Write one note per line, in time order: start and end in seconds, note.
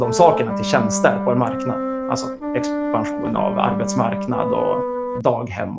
0.00 0.47 A3
0.47 1.42 G3
1.42 2.37 C4
2.40 3.35 D4
3.35 4.29 G3
4.29 5.21 B3